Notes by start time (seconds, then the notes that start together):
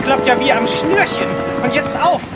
0.00 G#3 D4 B4 E5
1.07 A#3 C#4 C#5